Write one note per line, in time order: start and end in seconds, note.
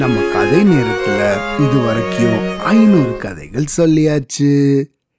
0.00 0.32 C#4
0.00 0.64 F4
0.00 0.65 G#4
0.00 0.65 G#5
0.35 0.67 C4
0.64 1.30 A#3
0.64 1.27 F#4
0.64 0.98 A#4
0.64 1.30 F#5
0.98 1.30 C5
1.27 1.95 G#3
1.27 1.92 G#4
1.27 2.59 C#5
1.27 1.59 F5
1.59 3.20 D#5
1.95 2.57 F#3
1.95 2.56 A#4
2.56 3.21 G#3
2.56 2.88 G#4
2.56 3.24 C5
2.90 3.22 F#4